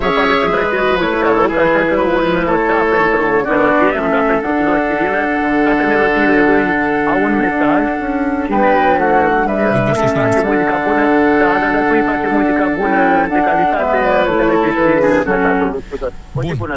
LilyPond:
<<
  \new Staff \with { instrumentName = "flute" } { \time 4/4 \tempo 4 = 122 e''4. dis''8 cis''4 b'4~ | b'4 cis''2 d''4 | e''4 fis''2.~ | fis''1~ |
fis''4~ fis''16 g''4 fis''4 e''8.~ | e''4~ e''16 fis''2~ fis''8.~ | fis''2 g''4 fis''4 | e''8 d''8 cis''4 b'4 a'4 | }
  \new Staff \with { instrumentName = "oboe" } { \time 4/4 cis''4 b'4. a'8 gis'4 | b'4 a'2 fis'4 | a'1~ | a'1~ |
a'4~ a'16 b'4 fis'4 b'8.~ | b'16 a'2.~ a'8.~ | a'1 | b'4. a'4 gis'8 fis'4 | }
  \new Staff \with { instrumentName = "clarinet" } { \time 4/4 gis'4. fis'8 e'2~ | e'2. d'4 | cis'4 d'2.~ | d'1~ |
d'1~ | d'16 cis'4 d'2~ d'8.~ | d'2 e'4 d'4 | b4 e'4. d'8 cis'4 | }
  \new Staff \with { instrumentName = "bassoon" } { \time 4/4 cis'4 gis4 a4 e4 | gis4 a2 b4 | a4 d'2 d4~ | d2.~ d16 d'8.~ |
d'16 cis'4 b4 a4 g8.~ | g16 a4 d2~ d8.~ | d4 d'4 cis'4 d'4 | gis4 a4 e4 fis4 | }
>>